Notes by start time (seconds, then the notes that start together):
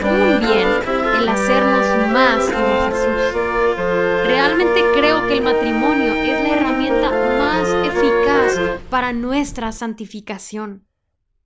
0.00 G3 D4 B4 G5
0.39 A3 C4 A4 F5
0.60 B3 D4
0.84 C4 E4 G4 E5
1.02 F4 A4
1.22 G3 G4 B4 D5
2.08 C4 C5 E5
2.29 B4
2.49 A3 C4 C5 F5
2.91 F4 C5
3.32 A#3 A#4 D5
3.74 F3 A4 C5
4.58 A#3 A#4 D5
5.01 A#2
5.42 D#3 D#4 G5
6.25 D#4
6.48 D4
6.65 C4 C5
6.88 A#3
7.08 A3 F4 F5
7.50 F3 A4 D#5
7.93 A#3 A#4 C#5
8.31 D#3 F#4 C5
8.53 F3 F4 A4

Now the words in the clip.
un bien, el hacernos más como Jesús. Realmente creo que el matrimonio es la herramienta más eficaz para nuestra santificación.